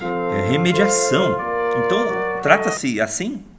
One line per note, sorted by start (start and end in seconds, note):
0.00 0.70 F3
0.00 0.70 C4
0.00 0.69 A4
0.00 1.38 F5
0.71 1.40 A3
0.71 2.07 F4
0.71 1.39 C5
1.38 2.08 A#3
1.38 2.42 A#4
1.38 2.41 D5
2.07 2.77 F#3
2.07 2.76 F#4
2.42 2.77 A4
2.42 2.77 D#5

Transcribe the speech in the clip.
é, remediação. Então, trata-se assim